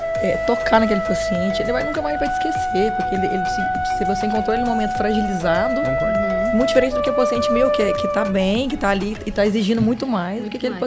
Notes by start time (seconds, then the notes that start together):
0.00 E5
1.97 F#5
5.41 E5
6.89 D5